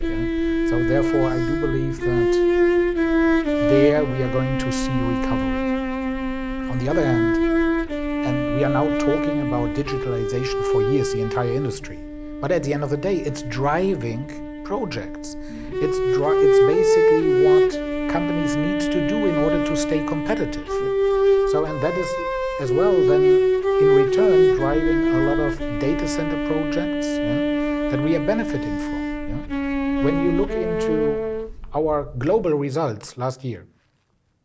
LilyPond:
\new Staff \with { instrumentName = "viola" } { \time 4/4 \tempo 4 = 61 e'2 f'4 e'8 d'8 | c'2. e'4 | d'2 g'2 | d'1 |
fis'8 g'8 a'8 fis'8 d'2~ | d'4 g'4 c''4 fis'4 | g'8 fis'8 e'4 d'2~ | d'2 cis'4 a4 | }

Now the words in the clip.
Yeah. So therefore, I do believe that there we are going to see recovery. On the other hand, and we are now talking about digitalization for years, the entire industry. But at the end of the day, it's driving projects. Mm-hmm. It's dri- it's basically what companies need to do in order to stay competitive. So, and that is as well then in return driving a lot of data center projects yeah, that we are benefiting from. Yeah? When you look into our global results last year,